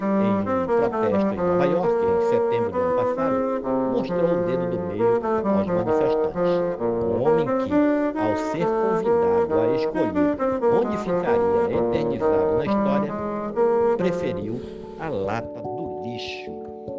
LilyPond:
\new Staff \with { instrumentName = "bassoon" } { \time 4/4 \tempo 4 = 133 g4 c'8 ais8 a8 g8 f4 | ais2 b4 c'4 | c4 f2 ais8 a8 | g8 f8 dis4 f4 ais,4 |
ais8 c'8 d'4 dis'4 a4 | ais4 dis4 dis'8 d'8 c'8 ais8 | gis8 f8 ais4 ais,4 dis4 | g4 gis4 ais4 f4 | }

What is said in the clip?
em um protesto em Nova York em setembro do ano passado, mostrou o dedo do meio aos manifestantes. Um homem que, ao ser convidado a escolher onde ficaria eternizado na história, preferiu a lata do lixo.